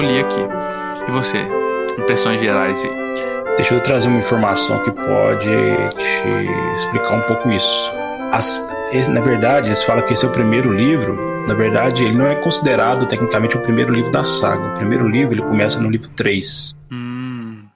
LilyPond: <<
  \new Staff \with { instrumentName = "trumpet" } { \time 4/4 \tempo 4 = 121 g'4 a'4 b'4 c''4 | d''4 e''2 f''4 | g''4 f''4 e''4 f''4 | g''4 a''4 f''4 g''4~ |
g''4. a''8 g''8 f''4 e''8~ | e''8 d''2 c''4.~ | c''8 d''4 ais'4 c''8 d''4 | c''8 ais'8 a'4 g'4 f'4 | }
  \new Staff \with { instrumentName = "horn" } { \time 4/4 d'2 g'4. fis'8 | g'2 c''2 | b'4 a'8 b'8 c''2 | ais'4 a'4 d''2~ |
d''8 c''8 ais'8 a'4. b'8 c''8~ | c''4. b'4 c''8 ais'4~ | ais'8 a'4 g'4 f'4. | g'4. f'4 e'8 d'4 | }
  \new Staff \with { instrumentName = "trombone" } { \time 4/4 b4 d'2 c'4 | b4 c'4 g'4 a'4 | d'8 e'8 f'4 g'4 c'8 d'8 | e'4 f'2. |
d'8 e'2 f'8 g'8 a'8~ | a'4. g'2 f'8~ | f'8 d'2 c'4 ais8~ | ais8 c'2 ais8 a4 | }
  \new Staff \with { instrumentName = "tuba" } { \time 4/4 g4 fis4 g4 a4 | g4 c'4. b8 a4 | g4 d'4 c'8 ais8 a4 | g4 f4 ais2 |
b8 c'4 cis'4 d'4 a8 | g8 f8 d8 g4 e4 f8~ | f8 fis4 g4 a8 ais4 | e4 f4 c4 d4 | }
>>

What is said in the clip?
li aqui. E você? Impressões gerais aí. Deixa eu trazer uma informação que pode te explicar um pouco isso. As, na verdade, eles falam que esse é o primeiro livro. Na verdade, ele não é considerado tecnicamente o primeiro livro da saga. O primeiro livro ele começa no livro 3. Hum.